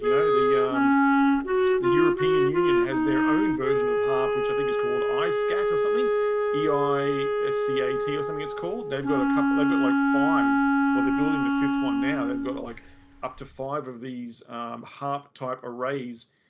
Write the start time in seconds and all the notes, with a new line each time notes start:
0.00 G#4
0.69 C#4
1.44 F#4
1.80 F4
2.15 F#4
2.51 F4
2.87 D#4
3.58 G#4
9.02 C#4